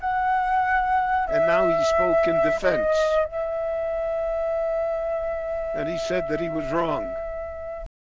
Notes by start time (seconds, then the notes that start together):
0.00 F#5
1.27 E5
2.61 D#5
3.25 E5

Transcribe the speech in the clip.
And now he spoke in defense. And he said that he was wrong.